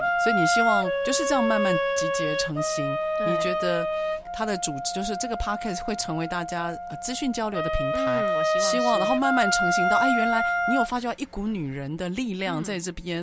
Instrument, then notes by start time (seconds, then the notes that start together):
clarinet
0.00 F5
0.83 C#5
2.55 D#5
4.19 F5
7.52 D#5
9.20 F5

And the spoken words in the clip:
嗯、所以你希望就是这样慢慢集结成型。你觉得 它的组织就是这个 podcast 会成为大家呃资讯交流的平台？嗯、我希望，希望，然后慢慢成型到哎，原来你有发觉一股女人的力量在这边。